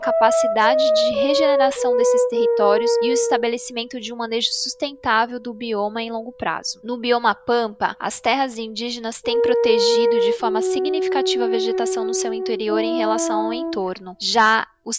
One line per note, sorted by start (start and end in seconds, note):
0.00 0.58 E5
0.60 1.13 D#5
1.13 1.70 C#5
1.76 2.31 B4
2.31 3.47 A#4
3.47 9.24 B4
9.24 10.40 A#4
10.40 12.66 F#4
12.66 13.81 E4